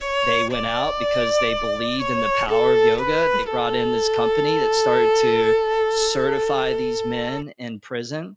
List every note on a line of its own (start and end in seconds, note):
0.00 0.50 C#5
0.51 1.98 D5
1.98 2.48 C#5
2.49 2.98 A4
2.98 3.46 B4
3.46 7.42 A4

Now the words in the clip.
They went out because they believed in the power of yoga. They brought in this company that started to certify these men in prison.